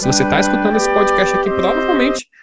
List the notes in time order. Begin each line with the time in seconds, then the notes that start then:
0.00 G3 D4 B4 G5
0.72 B3 G4 D5
1.44 C4 C5 D#5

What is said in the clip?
Se você está escutando esse podcast aqui, provavelmente,